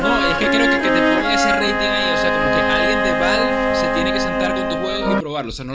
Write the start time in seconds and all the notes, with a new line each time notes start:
0.00 C#3 C#4 F4 C#5
0.40 C#4 F4 G#4
0.80 C4 D#4 D#5
1.21 C#4 F5
1.59 C4 D#5
1.65 G#3
5.00 G3 A#4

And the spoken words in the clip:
no, es que creo que que te pongan ese rating ahí, o sea, como que alguien de Valve se tiene que sentar con tu juego y probarlo, o sea, no